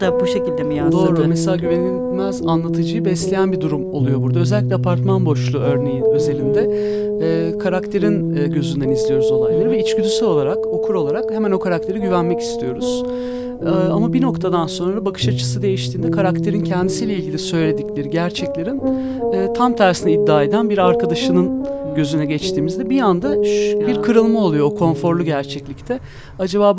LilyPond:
\new Staff \with { instrumentName = "tuba" } { \time 4/4 \tempo 4 = 75 b4 e4 b4 e4 | fis4 b,2 b8 a8 | gis2 e4 a4~ | a2. ais4 |
b4 e4 fis4 b,4 | e4 fis4 gis4 cis'8 c'8 | ais4 gis4 ais8 c'8 cis'4 | fis4 gis2 cis4 | }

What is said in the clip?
da bu şekilde mi yansıdı? Doğru. Mesela güvenilmez anlatıcıyı besleyen bir durum oluyor burada. Özellikle apartman boşluğu örneği özelinde. Hmm e, karakterin e, gözünden izliyoruz olayları Hı -hı. ve içgüdüsel olarak okur olarak hemen o karaktere güvenmek istiyoruz. E, ama bir noktadan sonra bakış açısı değiştiğinde karakterin kendisiyle Hı -hı. ilgili söyledikleri gerçeklerin e, tam tersini iddia eden bir arkadaşının hmm. gözüne geçtiğimizde bir anda şş, bir kırılma oluyor o konforlu hmm. gerçeklikte. Acaba